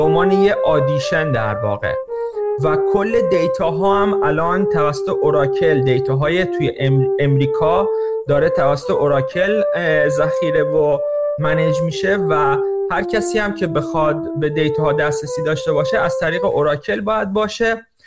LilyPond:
\new Staff \with { instrumentName = "horn" } { \time 4/4 \tempo 4 = 116 g'4 c''4 d''4. c''8 | ais'8 gis'8 g'4 c''4 g'4~ | g'8 gis'4 g'2~ g'8 | f'4 g'4 a'2 |
c''4 b'8 c''8 d''4 c''4~ | c''4 d''4 c''4 g'4~ | g'4 f'4 e'2 | a'4. b'8 c''4. b'8 | }